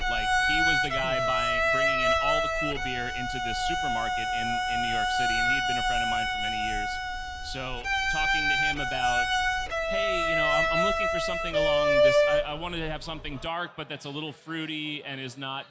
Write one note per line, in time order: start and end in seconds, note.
0.00 0.89 F#5
0.89 2.74 E5
2.76 7.83 F#5
7.83 8.75 G5
8.76 9.68 F#5
9.70 11.53 E5
11.53 12.45 D5